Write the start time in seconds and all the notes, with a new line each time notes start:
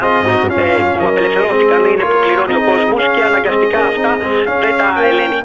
0.00 C4 F4 G#4 D#5
0.24 D#4 F#4
0.47 C#4 F4 F5
0.99 F#3 A#4 D#5
1.48 G#3 C4 G#4
1.96 F4 A#4 C#5
2.02 A#3
2.46 C4 D#4 G#4 D#5
2.96 C#4 F5
3.45 G#3 C4 D#5
3.73 A#3 C#4
3.95 C4 D#4
4.21 G#3 C4
4.45 C#4 F5
4.95 A#3 A#4 G5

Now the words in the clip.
Α, τα ε, απελευθερωμένα. που απελευθερώθηκαν, είναι που πληρώνει ο κόσμος και αναγκαστικά αυτά δεν τα ελέγχει